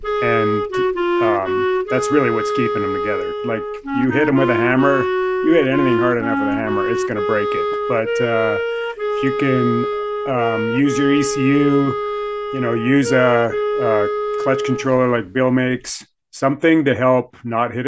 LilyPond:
\new Staff \with { instrumentName = "clarinet" } { \time 4/4 \tempo 4 = 129 gis'4. fis'8 f'4 fis'4 | gis'1~ | gis'16 cis'8 dis'8 f'4 fis'4.~ fis'16~ | fis'16 f'4 cis'4 fis'4 gis'8.~ |
gis'4~ gis'16 ais'2 gis'8.~ | gis'2~ gis'16 ais'4 gis'8.~ | gis'1 | ais'4 gis'2. | }